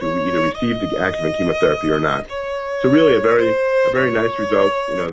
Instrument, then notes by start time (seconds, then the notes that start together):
violin
0.00 C#5
0.54 D#5
2.29 C#5
3.38 C5
3.94 C#5